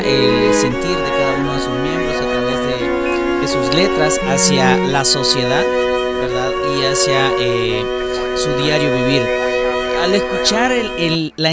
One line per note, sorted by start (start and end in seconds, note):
0.00 0.71 G#3
0.00 0.71 D#4
0.00 0.70 G#4
0.00 0.70 B4
0.70 1.40 A#3
0.70 2.10 C#4
0.70 2.78 F#4
0.70 1.40 C#5
1.42 3.47 B3
1.42 2.77 D#5
2.12 2.79 B3
2.77 4.19 C#4
2.77 3.48 F4
2.77 4.87 C#5
3.47 4.17 A#3
3.47 4.20 F#4
4.20 4.89 F#3
4.20 11.15 F#4
4.20 4.90 A#4
4.88 6.29 B3
4.88 6.28 B4
4.88 6.28 D#5
6.28 7.66 A#3
6.28 7.68 C#5
6.28 7.69 C#5
7.66 11.15 B3
7.66 11.15 D#5
7.73 11.15 B4